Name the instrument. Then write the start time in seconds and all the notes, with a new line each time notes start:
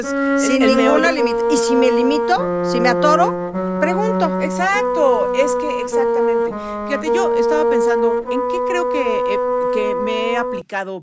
bassoon
0.02 C#4
0.59 C4
1.16 A#3
2.36 F3
3.52 F#3
4.71 B3
5.90 A#3
6.49 G#3
7.04 A#3
8.24 B3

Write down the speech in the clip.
es sin el ninguna limitación. Y si me limito, si me atoro, pregunto. Exacto, es que exactamente. Fíjate, yo estaba pensando en qué creo que, eh, que me he aplicado